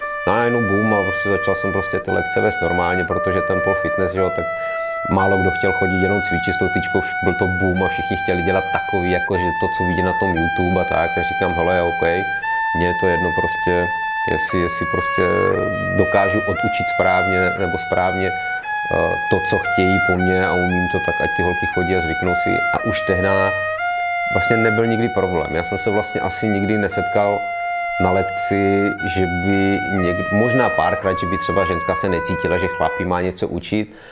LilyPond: \new Staff \with { instrumentName = "trumpet" } { \time 4/4 \tempo 4 = 58 d''2 fis''4 d''4 | e''4 fis''2~ fis''8 g''8~ | g''4 a''4 g''2 | a''2 cis''4 dis''4 |
f''4 fis''4 gis''4 f''8 fis''8 | gis''4 fis''8 f''8 dis''4 f''4 | fis''2 f''2 | fis''4 dis''4 cis''4 b'4 | }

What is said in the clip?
No a najednou boom a prostě začal jsem prostě ty lekce vést normálně, protože ten pol fitness, že jo, tak málo kdo chtěl chodit jenom cvičit s tou tyčkou, byl to boom a všichni chtěli dělat takový, jako že to, co vidí na tom YouTube a tak, tak říkám, hele, OK, mně je to jedno prostě, jestli, jestli prostě dokážu odučit správně nebo správně eh, to, co chtějí po mně a umím to, tak ať ty holky chodí a zvyknou si. A už tehdy vlastně nebyl nikdy problém. Já jsem se vlastně asi nikdy nesetkal na lekci, že by někdo, možná párkrát, že by třeba ženská se necítila, že chlapí má něco učit,